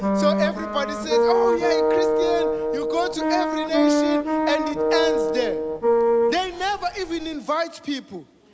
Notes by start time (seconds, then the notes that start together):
0.00 G3
0.54 G#3
1.09 A#3
1.58 D#3
3.17 D#4
3.72 D4
4.24 D#4
4.73 D#3
5.81 A#3